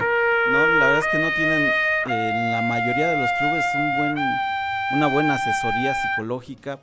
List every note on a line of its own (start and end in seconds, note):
0.00 1.01 A#4
1.01 2.05 D#5
2.08 4.15 F5
4.16 6.23 G5